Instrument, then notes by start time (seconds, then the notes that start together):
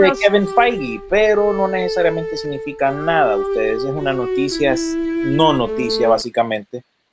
viola
0.00 G4
1.16 A4
2.85 G4
3.97 F#4
4.51 E4
5.64 A3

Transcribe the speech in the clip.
de. Kevin Feige, pero no necesariamente significa nada. Ustedes es una noticia, no noticia básicamente,